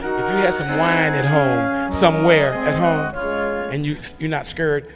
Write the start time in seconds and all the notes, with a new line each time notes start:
0.00 D#4 F#4 A#4 F#5
0.64 C4 D#4 G#4
1.26 C#4 F5
1.87 F#3 A#4 D#5
2.49 G#3 C4 G#4
2.82 F#4
3.12 C#3 G#3 F4 C#5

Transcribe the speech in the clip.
if you have some wine at home, somewhere at home, and you, you're not scared,